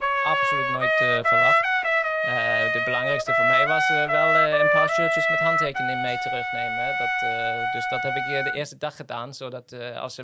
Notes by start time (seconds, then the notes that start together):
0.00 C#5
0.80 D#5
1.24 E5
1.63 F#5
1.83 E5
2.03 D#5
3.26 E5
3.66 F#5
4.08 E5
4.51 D5
4.88 E5
5.74 F#5